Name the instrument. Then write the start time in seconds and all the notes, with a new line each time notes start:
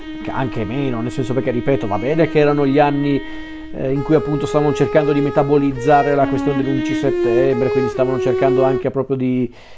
viola
0.00 D#4
3.95 G#4
5.75 A#4
6.19 C#4
6.63 D#4
7.05 F4
7.51 G#4
7.94 F#4